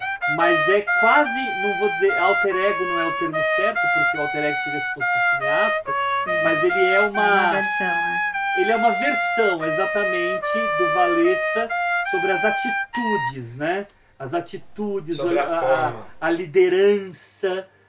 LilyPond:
\new Staff \with { instrumentName = "trumpet" } { \time 4/4 \tempo 4 = 144 g''8 f''8 dis''4 f''4 g''4~ | g''4 f''4 cis''2 | dis''4 f''4 fis''2 | f''4 dis''4 cis''4 dis''4 |
f''4 g''4 gis''2 | g''4 f''2 dis''4~ | dis''4 d''2 dis''4 | f''4 g''2 ais''4 | }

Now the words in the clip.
Mas é quase, não vou dizer alter ego não é o termo certo, porque o alter ego seria se fosse do cineasta, Sim. mas ele é uma, é uma versão, é ele é uma versão exatamente do Valessa sobre as atitudes, né? As atitudes, a, a, a, liderança,